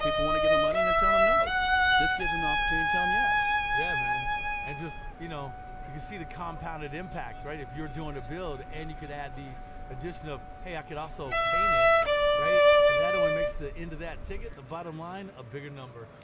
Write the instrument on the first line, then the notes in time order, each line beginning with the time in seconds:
violin
0.00 D#5
0.74 E5
1.46 F#5
2.19 G#5
5.11 F#5
11.31 E5
12.06 D5